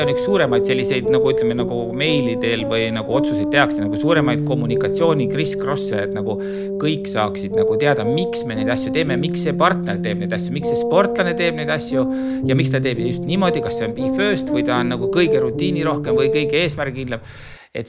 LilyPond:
\new Staff \with { instrumentName = "tuba" } { \time 4/4 \tempo 4 = 116 b4 g4 a4 fis4 | b4 cis'4 d'2 | d4 g2.~ | g2~ g8 a4 ais8~ |
ais8 c'4 f2~ f8~ | f8 ais2~ ais8 c'4 | c4 f4 ais4 c'4 | d'8 f8 g8 a8 d4 a4 | }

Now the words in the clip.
on üks suuremaid selliseid nagu ütleme, nagu meilidel või nagu otsuseid tehakse nagu suuremaid kommunikatsiooni kriss-krosse, et nagu kõik saaksid nagu teada, miks me neid asju teeme, miks see partner teeb neid asju, miks see sportlane teeb neid asju ja miks ta teeb just niimoodi, kas see on be first või ta on nagu kõige rutiinirohkem või kõige eesmärgikindlam et